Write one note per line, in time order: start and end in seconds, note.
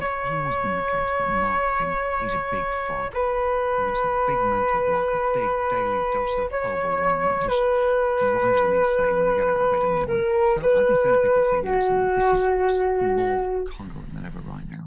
0.00 3.10 C#5
3.13 6.49 B4
6.51 7.48 C#5
7.48 10.07 B4
10.07 10.59 A#4
10.62 11.62 B4
11.62 13.69 F#4